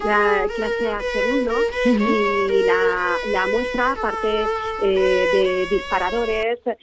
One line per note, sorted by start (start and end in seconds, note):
0.00 0.49 G#4
0.49 0.98 A#4
0.99 1.49 B4
1.49 1.72 A#4
1.72 1.97 B4
1.99 2.49 C#5
2.49 2.97 A#4
2.97 3.95 B4
3.95 4.94 A4
4.96 5.45 B4
5.45 6.43 C#5